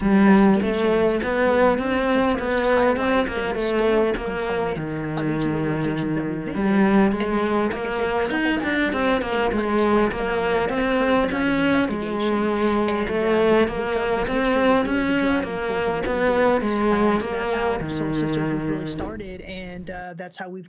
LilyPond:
\new Staff \with { instrumentName = "cello" } { \time 4/4 \tempo 4 = 101 g4 a4 b4 c'4 | b4 c'8 ais8 a4 ais4 | dis2. g4 | gis4 ais4 dis'8 d'8 c'8 ais8 |
gis4 ais4 c'4 cis'4 | gis2 a4 ais4 | c'4 cis'4 ais4 b4 | gis4 ais4 dis2 | }